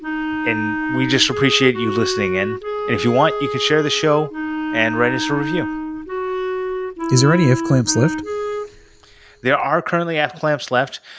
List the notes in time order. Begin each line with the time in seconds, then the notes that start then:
0.00 D#4
1.28 G#4
1.72 F#4
2.60 G#4
4.30 D#4
6.05 F#4
6.96 E4
7.82 D#4
8.22 G#4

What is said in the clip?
and we just appreciate you listening in. And if you want, you can share the show and write us a review. Is there any F clamps left? There are currently F clamps left